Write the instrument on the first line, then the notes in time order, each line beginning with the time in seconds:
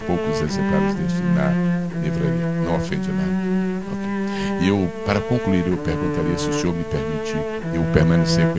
cello
0.00 A3
0.50 G3
0.94 F3
1.93 E3
2.87 F#3
3.81 G3
4.75 A3
5.74 D3
6.66 A3
7.62 E3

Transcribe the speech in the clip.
poucos exemplares deste na livraria. Não ofende nada? Ok. E eu, para concluir, eu perguntaria se o senhor me permite eu permanecer com